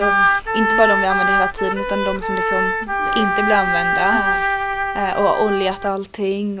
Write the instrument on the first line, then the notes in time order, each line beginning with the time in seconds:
oboe
0.00 G4
0.45 A4
1.07 G4
1.57 A4
1.75 B4
2.21 A4
2.87 G4